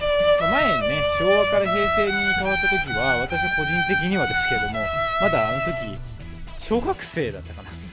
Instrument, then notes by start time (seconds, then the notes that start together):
violin
0.00 D5
0.40 E5
0.81 D5
1.65 E5
2.06 F#5
2.44 G5
2.87 F#5
3.29 G5
4.11 F#5
4.73 E5